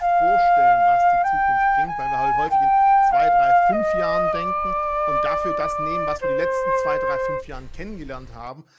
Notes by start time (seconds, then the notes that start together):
0.00 F5
1.23 G5
1.86 G#5
2.49 G5
3.12 F5
3.72 D#5
4.33 D5
6.21 C5